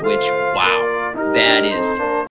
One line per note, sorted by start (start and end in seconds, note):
0.00 0.56 A3
0.00 1.14 F4
0.00 0.59 C5
0.00 0.59 F5
0.59 1.13 A#3
0.59 1.16 A#4
0.59 1.15 D5
1.13 1.41 D#4
1.13 1.98 D#4
1.13 1.72 G4
1.13 1.70 A#4
1.44 1.72 D4
1.70 1.99 C4
1.70 1.99 A4
1.70 2.26 C5
1.98 2.27 A#3
1.98 2.26 D4
1.98 2.27 A#4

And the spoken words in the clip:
Which wow, that is